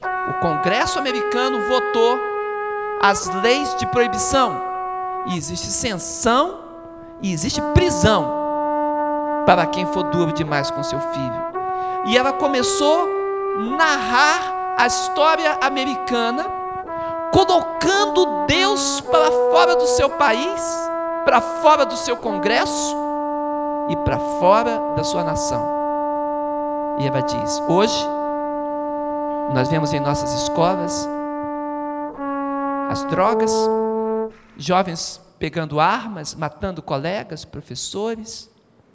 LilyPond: \new Staff \with { instrumentName = "trombone" } { \time 4/4 \tempo 4 = 56 fis'4 gis'2 fis'4~ | fis'4 e'2 d'4~ | d'4.~ d'16 e'4 fis'4 g'16~ | g'8. fis'2. e'16~ |
e'8. d'8 cis'8 b4 e'4~ e'16~ | e'8. d'2.~ d'16~ | d'1~ | d'2 cis'4 a4 | }